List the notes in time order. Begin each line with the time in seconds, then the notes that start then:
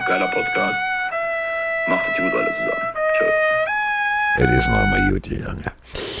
0.00 F#5
1.11 E5
2.94 D#5
3.66 G#5
4.40 F#5